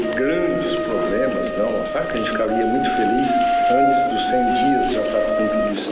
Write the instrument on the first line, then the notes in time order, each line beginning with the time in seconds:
flute
0.00 D#5
2.47 F#5
3.27 F5
4.08 F#5
4.91 D#5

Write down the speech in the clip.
grandes problemas, não. Claro que a gente ficaria muito feliz antes dos 100 dias já estar com tudo isso